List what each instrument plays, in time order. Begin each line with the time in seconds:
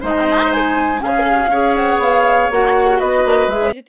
0.00 bassoon G#3, clarinet D#4, oboe C5, flute D#5
0.51 flute G#5
0.98 bassoon C#3, clarinet C#4, oboe G#4, flute F5
1.46 bassoon C#4, clarinet G#4, oboe C#5
1.75 flute F#5
1.98 bassoon B3, flute F5
2.50 bassoon A#3, clarinet F#4, flute F#5
2.98 bassoon B3, oboe B4, flute D#5
3.25 bassoon A#3
3.47 bassoon G#3, clarinet G#4, flute E5